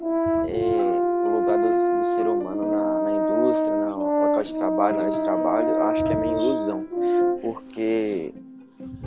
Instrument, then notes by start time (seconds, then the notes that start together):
horn
0.00 E4
0.51 F4
2.49 D#4
3.95 D4
4.44 D#4
6.90 F4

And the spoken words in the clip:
é, lugar dos, do ser humano na, na indústria, no local de trabalho, na área de trabalho, acho que é meio ilusão, porque